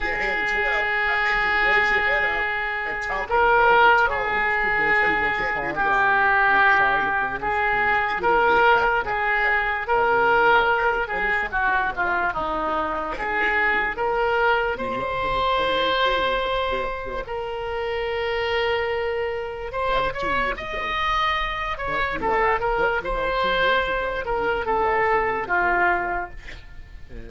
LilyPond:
\new Staff \with { instrumentName = "oboe" } { \time 4/4 \tempo 4 = 73 gis'1 | ais'4 gis'2 g'4~ | g'4 gis'4 ais'4 gis'4 | ais'4. gis'8 fis'8 f'8 dis'4 |
gis'4 ais'4 c''2~ | c''4 ais'2. | c''8 cis''8 dis''4. cis''8 a'8 ais'8 | c''4. ais'8 a'4 f'4 | }